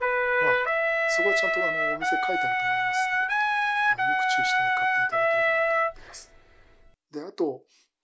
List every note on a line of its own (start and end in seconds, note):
0.00 0.65 B4
0.65 1.97 E5
2.00 3.28 F#5
3.28 3.94 G#5
3.97 5.11 F#5
5.11 5.93 E5